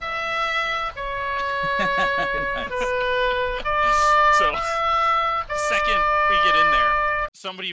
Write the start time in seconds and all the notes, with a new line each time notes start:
0.00 E5
0.95 C#5
2.69 B4
3.64 D5
4.52 E5
5.48 D5